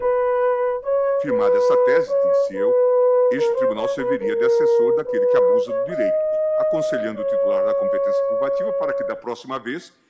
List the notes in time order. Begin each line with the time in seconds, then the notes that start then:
0.00 B4
0.83 C#5
1.27 B4
2.07 C#5
2.53 B4
3.37 A#4
3.53 C5
3.76 C#5
3.98 B4
4.20 A#4
5.05 B4
5.66 C#5
5.88 D#5
7.14 C#5